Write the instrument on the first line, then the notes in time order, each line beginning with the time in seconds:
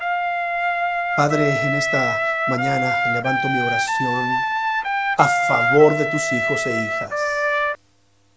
trumpet
0.00 F5
1.29 E5
2.57 F5
3.24 G5
3.87 A5
4.84 G5
5.19 F5
5.79 E5
7.10 D5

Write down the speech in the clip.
Padre, en esta mañana levanto mi oración a favor de tus hijos e hijas